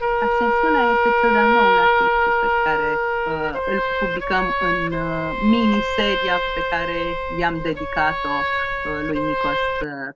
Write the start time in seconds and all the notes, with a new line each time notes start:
0.00 A#4
3.53 C5
4.20 C#5
4.90 C5
7.75 C#5
9.13 C5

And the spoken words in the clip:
Ascensiunea este cel de-al nouălea titlu pe care uh, îl publicăm în uh, miniseria pe care i-am dedicat-o uh, lui Nikos uh,